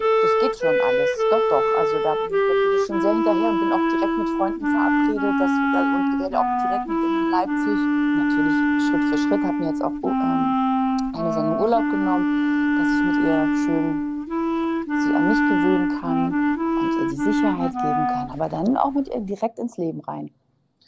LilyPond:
\new Staff \with { instrumentName = "clarinet" } { \time 4/4 \tempo 4 = 105 a'4 b'4 a'2 | g'4 e'2. | d'4 cis'2 b4 | e'4 d'2.~ |
d'4. c'2 a8~ | a8 d'2.~ d'8~ | d'4 e'4 d'2 | c'8 d'8 e'4 d'8. c'16 b4 | }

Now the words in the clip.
Das geht schon alles. Doch, doch. Also da bin ich schon sehr hinterher und bin auch direkt mit Freunden verabredet das, und werde auch direkt mit ihr nach Leipzig. Natürlich Schritt für Schritt. Habe mir jetzt auch oh, ähm, eine Sendung Urlaub genommen, dass ich mit ihr schön sie an mich gewöhnen kann und ihr die Sicherheit geben kann, aber dann auch mit ihr direkt ins Leben rein.